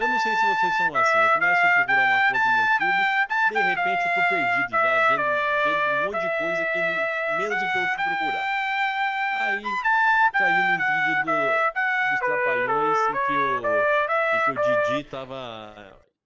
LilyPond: \new Staff \with { instrumentName = "trumpet" } { \time 4/4 \tempo 4 = 128 a''2 e''4 f''4 | g''4 a''4 g''4 a''8 g''8 | f''2 e''4 d''4~ | d''4 e''2. |
fis''4 g''2.~ | g''8 b''8 a''4 g''4 fis''4 | e''4 fis''4 b'4 a'4 | cis''4 d''4 e''4 d''4 | }